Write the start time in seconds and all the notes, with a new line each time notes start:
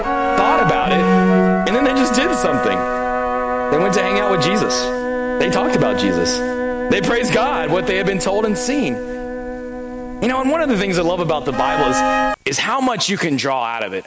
0.00 A#3 C#4 C#5 F#5
0.85 F#3 F#4 A#4
1.27 E5
1.67 B3 B4 D#5
4.93 D#4 F#5
11.52 C4 D#5 G#5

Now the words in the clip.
thought about it, and then they just did something. They went to hang out with Jesus. They talked about Jesus. They praised God, what they had been told and seen. You know, and one of the things I love about the Bible is, is how much you can draw out of it.